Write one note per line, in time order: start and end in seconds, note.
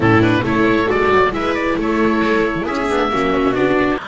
0.00 0.42 A2
0.00 0.20 C#4
0.00 0.43 E4
0.00 0.22 A4
0.20 0.43 D4
0.20 0.44 B4
0.42 0.87 A3
0.42 0.85 E4
0.42 1.33 A4
0.42 0.90 C#5
0.85 1.11 G#3
0.85 1.30 F#4
0.85 1.33 D5
1.11 1.31 F#3
1.31 1.76 G#3
1.31 2.87 E4
1.31 1.79 B4
1.31 1.54 E5
1.54 1.76 D5
1.76 2.65 A3
1.76 2.65 A4
1.76 2.66 C#5
2.65 2.89 C#4
2.65 3.09 G#4
2.65 3.54 E5
2.89 3.10 B3
2.89 3.11 D4
3.10 3.54 A#3
3.10 3.54 C#4
3.10 3.98 F#4
3.54 3.98 B3
3.54 3.98 D4
3.54 3.98 D5